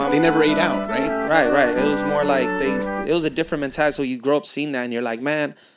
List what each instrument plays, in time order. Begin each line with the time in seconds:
0.00 bassoon B3, clarinet D4, oboe B4, flute F#5
0.23 bassoon A3
0.45 bassoon G3, flute E5
0.87 bassoon A3, clarinet C#4, oboe A4
1.08 oboe G4
1.29 bassoon D3, clarinet D4, oboe F#4, flute D5
1.75 bassoon G3, oboe G4, flute B4
2.19 bassoon F#3, flute A4, oboe A4
2.62 bassoon G3, flute B4
2.84 oboe G4